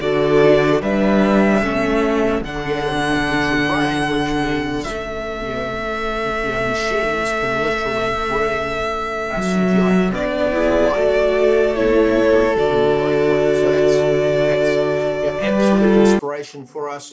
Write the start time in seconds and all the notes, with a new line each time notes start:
0.00 D3 F#4 A4 D5
0.81 G3 D4 B4 E5
1.61 A3 C#4 A4
2.41 D3 D4 F#5
4.83 A3 C#4 E5
9.36 F#3
10.12 B3 D4 D5
10.52 E4 G#4
10.93 A3 F#4 A4
11.75 E4 C#5
12.56 D3 F#4 D5
15.40 G3 G4 B4
15.80 F4 A4